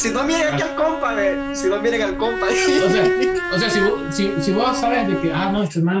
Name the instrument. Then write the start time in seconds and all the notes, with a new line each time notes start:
cello
0.00 C#4
2.24 F#4
3.35 F4
3.90 C#4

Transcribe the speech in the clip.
Si no miren aquí al compa, ve. Si no miren al compa. O sea, o sea si, vos, si, si vos sabes de que, ah, no, a este man